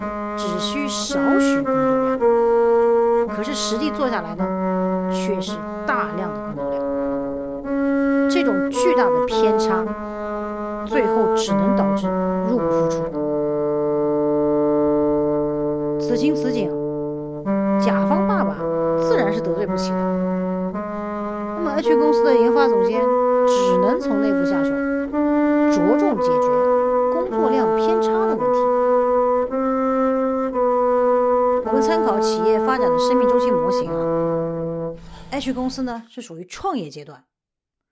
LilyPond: \new Staff \with { instrumentName = "bassoon" } { \time 4/4 \tempo 4 = 55 gis4 cis'8 c'8 ais4 gis4 | fis4 gis4 cis4 cis'4 | b8 a8 gis4 a8 g8 fis8 e8 | d1 |
g4 e4 fis4 gis4 | ais4 b4 cis'4 d'4 | b4 a4 b4 c'4 | b4 a4 b4 e4 | }